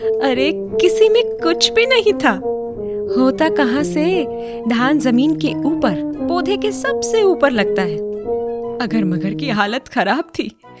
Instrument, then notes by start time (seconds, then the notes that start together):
tuba
0.00 A3
0.35 G3
0.70 A3
1.39 A#3
2.08 C4
2.41 A#3
2.76 G#3
3.06 G3
3.42 G#3
3.77 F3
4.12 A#3
4.79 D#3
5.45 D#4
5.80 D4
6.18 C4
6.84 A#3
7.55 G#3
8.24 A#3
8.86 D#3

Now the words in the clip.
अरे किसी में कुछ भी नहीं था। होता कहाँ से? धान ज़मीन के ऊपर। पौधे के सबसे ऊपर लगता है। अगर मगर की हालत खराब थी।